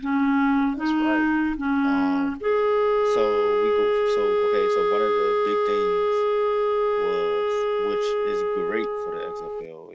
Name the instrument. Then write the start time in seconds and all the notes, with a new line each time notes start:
clarinet
0.00 C#4
0.76 D#4
1.57 C#4
2.40 G#4